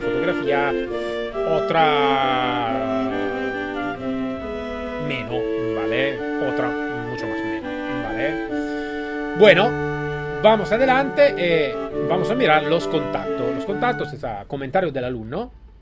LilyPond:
<<
  \new Staff \with { instrumentName = "clarinet" } { \time 4/4 \tempo 4 = 136 ais'4 c''4 d''4 e''4 | f''2 e''4 g''4~ | g''8 f''8 e''2. | cis''2 fis''2 |
a''4~ a''16 g''2 fis''8.~ | fis''1~ | fis''2 e''4 d''4~ | d''4 e''2 fis''4 | }
  \new Staff \with { instrumentName = "viola" } { \time 4/4 f'2. g'4 | a'4 g'2.~ | g'2 b'2 | a'1~ |
a'4~ a'16 b'4 a'4.~ a'16~ | a'1~ | a'2~ a'8 g'8 fis'4 | a'4 b'4 a'2 | }
  \new Staff \with { instrumentName = "viola" } { \time 4/4 d'4 c'4 ais2 | c'4 d'4 c'4 d'8 c'8 | d'4 c'4 b2 | e'2 d'2~ |
d'16 e'4 d'4 e'4 d'8.~ | d'1~ | d'2~ d'8 cis'8 a4 | d'2 cis'4 a4 | }
  \new Staff \with { instrumentName = "tuba" } { \time 4/4 ais4 a4 ais4 g4 | a4 b4 c'4 b4~ | b4 c'4 gis2 | a2 d'2~ |
d'16 cis'4 b4 cis'4 d'8.~ | d'4~ d'16 d2~ d8.~ | d8 e8 fis8 g8 a4 d4 | fis4 g4 a4 d4 | }
>>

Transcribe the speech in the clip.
fotografía, otra mm, menos, ¿vale? Otra mucho más menos, ¿vale? Bueno, vamos adelante. Eh, vamos a mirar los contactos. Los contactos, es comentario del alumno.